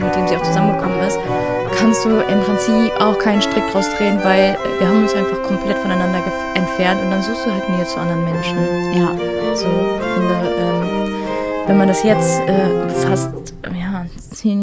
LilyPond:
<<
  \new Staff \with { instrumentName = "violin" } { \time 4/4 \tempo 4 = 144 b'2 ais'4 b'4 | cis''4 d''2. | e''4 f''4 g''4 e''4~ | e''4 g''2.~ |
g''1 | a''2 d''4 dis''4 | f''8 dis''8 d''4 dis''4 c''4 | ais'4 c''4 gis'4 g'4 | }
  \new Staff \with { instrumentName = "flute" } { \time 4/4 fis'4 g'4 fis'2 | ais'4 b'2. | a'2 g'4 c''4~ | c''1~ |
c''1~ | c''2 ais'2 | c''4 ais'2~ ais'8 gis'8 | g'2~ g'8 f'4 e'8 | }
  \new Staff \with { instrumentName = "horn" } { \time 4/4 d'4 cis'2 d'4 | fis'2. g'4 | e'4 d'2 g'4~ | g'4 e'2.~ |
e'1 | f'2. g'4 | f'2 dis'2~ | dis'4 c'2. | }
  \new Staff \with { instrumentName = "double bass" } { \time 4/4 b4 e4 fis4 b,4 | fis4 b2. | cis'4 d'4 b4 c'4~ | c'1~ |
c'1 | f2 ais8 a8 g4 | a4 ais8 gis8 g4 gis4 | dis4 e4 f4 c4 | }
>>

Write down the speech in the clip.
mit dem sie auch zusammengekommen ist, kannst du im Prinzip auch keinen Strick draus drehen, weil äh, wir haben uns einfach komplett voneinander entfernt und dann suchst du halt Nähe zu anderen Menschen. Ja, So, ich finde, ähm, wenn man das jetzt äh, fast ja, zehn